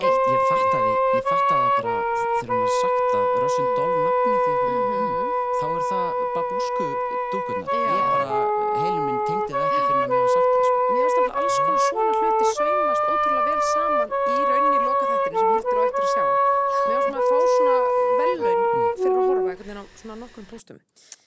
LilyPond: \new Staff \with { instrumentName = "saxophone" } { \time 4/4 \tempo 4 = 98 c''2 cis''4 ais'4 | b'1~ | b'1~ | b'8 cis''4 gis'2 cis''8~ |
cis''8 b'2 cis''4 a'8~ | a'8 d''2~ d''8 cis''4~ | cis''4 a'8 b'8 cis''2 | b'2 ais'4 fis'4 | }